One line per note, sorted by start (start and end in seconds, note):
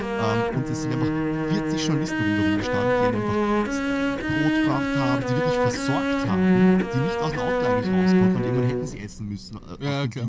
0.00 0.52 A#3
0.54 2.07 D#3
2.07 2.59 D#4
2.61 3.13 B3
3.13 3.65 G#3
3.66 4.18 C#4
4.21 4.71 D#4
4.71 5.22 C#4
5.22 5.74 B3
5.76 6.27 C#4
6.27 6.79 F#3
6.81 7.33 A#3
7.35 7.83 B3
7.83 8.35 F#3
8.35 8.87 B2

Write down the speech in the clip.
Ähm, und es sind einfach 40 Journalisten rundherum gestanden, die ihnen einfach äh, Brot gebracht haben, die wirklich versorgt haben, die nicht aus dem Auto eigentlich raus konnten und irgendwann hätten sie essen müssen äh, Ja, aus dem.